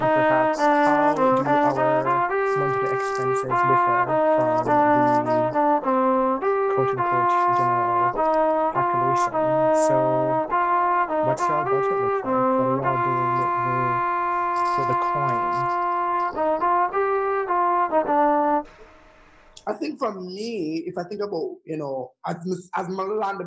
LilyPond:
\new Staff \with { instrumentName = "trombone" } { \time 4/4 \tempo 4 = 103 dis'4 d'4 c'8 d'8 dis'8 f'8 | g'2 f'4 dis'4 | d'4 dis'8 d'8 c'4 g'4 | f'2 dis'4 f'4 |
dis'2 f'4 dis'8 f'8 | g'4 c'4 f'2~ | f'1 | dis'8 f'8 g'4 f'8. dis'16 d'4 | }